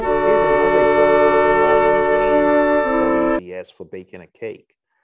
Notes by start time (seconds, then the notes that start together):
0.00 D3 F#4 A4 D5
2.27 D4
2.83 C4 E4